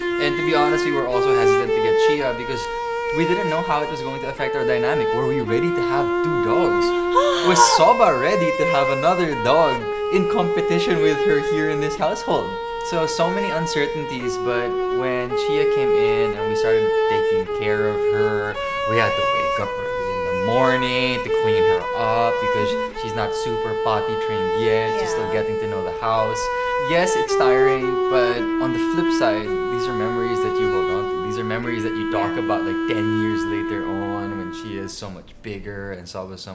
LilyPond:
\new Staff \with { instrumentName = "violin" } { \time 4/4 \tempo 4 = 55 f'4 g'8 a'8 ais'2 | a'4 f'2 c''4~ | c''8 ais'8 gis'2 ais'4~ | ais'4 fis'4 gis'4 a'4 |
gis'4 cis''4 b'4. a'8 | b'4 a'2. | b'8. a'16 g'8 fis'8 e'4 fis'4~ | fis'4 e'2. | }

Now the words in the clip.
And to be honest, we were also hesitant to get Chia because we didn't know how it was going to affect our dynamic. Were we ready to have two dogs? was Soba ready to have another dog in competition with her here in this household? So, so many uncertainties, but when Chia came in and we started taking care of her, we had to wake up early in the morning to clean her up because mm-hmm. she's not super potty trained yet. She's still getting to know the house. Yes, it's tiring, but on the flip side, these are memories that you hold on to. These are memories that you talk Yeah. about like 10 years later on when she is so much bigger and Soba's so